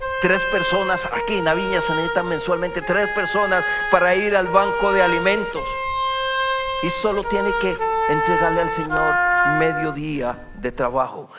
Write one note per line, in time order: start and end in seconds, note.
0.00 1.11 C5
1.12 2.78 A#4
2.80 4.43 G#4
4.43 5.55 A#4
5.55 7.22 C5
7.23 7.79 A#4
7.79 8.89 A4
8.89 10.00 F4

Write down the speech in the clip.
tres personas? Aquí en la se necesitan mensualmente tres personas para ir al banco de alimentos. Y solo tiene que entregarle al Señor medio día de trabajo.